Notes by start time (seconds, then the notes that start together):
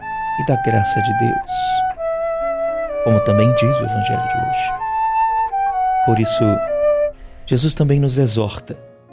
0.00 A5
0.49 G5
1.45 F#5
1.96 E5
2.88 D5
3.82 F#5
4.78 A5
5.51 G5
5.71 F#5
6.21 E5
6.67 D5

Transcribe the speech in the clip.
e da graça de Deus. Como também diz o Evangelho de hoje. Por isso, Jesus também nos exorta